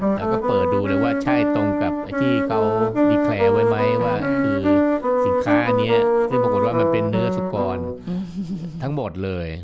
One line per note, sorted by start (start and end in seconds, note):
0.00 0.19 G3
0.19 0.40 A3
0.40 0.82 B3
0.82 1.24 C#4
1.24 2.08 D4
2.11 2.48 C#4
2.48 2.90 A3
2.94 3.36 D4
3.38 3.75 A#3
3.75 4.17 B3
4.19 4.61 C#4
4.62 5.01 D4
5.01 5.43 B3
5.46 5.64 D4
5.64 5.85 B3
5.87 6.29 A#3
6.29 6.70 B3
6.70 7.11 E3
7.11 7.53 F#3
7.54 7.95 B2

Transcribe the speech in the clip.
แล้วก็เปิดดูเลยว่าใช่ตรงกับไอ้ที่เขา declare ไว้ไหมว่าอ่าคือ สินค้าเนี้ยซึ่งปรากฏว่ามันเป็นเนื้อสุกรอืมทั้งหมดเลย